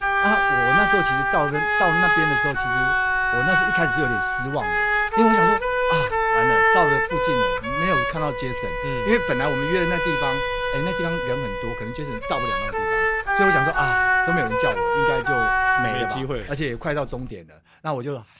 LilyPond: \new Staff \with { instrumentName = "oboe" } { \time 4/4 \tempo 4 = 118 g'2. gis'4~ | gis'4 fis'2.~ | fis'4 gis'4 a'4 b'4 | a'2 b'4 cis''4 |
b'1~ | b'1 | cis''4 a'4 g'4 fis'4~ | fis'8 b'8 ais'4 fis'2 | }